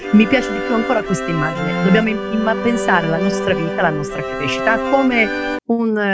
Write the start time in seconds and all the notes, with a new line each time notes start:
0.00 B3 D4 G4 F5
1.04 C4 E5
1.54 F3 A4 F5
2.03 G3 B3 G4 D5
4.08 C4 E5
4.84 F5
5.10 B3 D4 G5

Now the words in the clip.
Mi piace di più ancora questa immagine. Dobbiamo im- pensare alla nostra vita, alla nostra crescita come un,